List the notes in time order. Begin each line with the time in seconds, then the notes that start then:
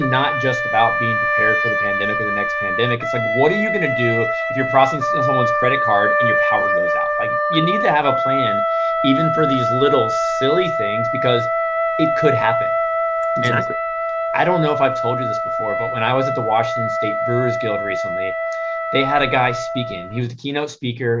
0.00 D5
3.00 E5
5.00 D5
8.02 E5